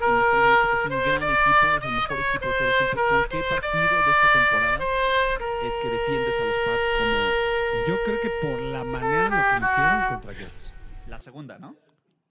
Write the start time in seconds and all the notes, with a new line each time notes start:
0.00 A#4
0.89 C5
1.20 D5
1.80 D#5
2.08 C#5
2.41 C5
2.96 A#4
3.30 C5
3.62 D5
4.79 C5
5.39 A#4
9.01 A4
9.30 G4
9.60 F#4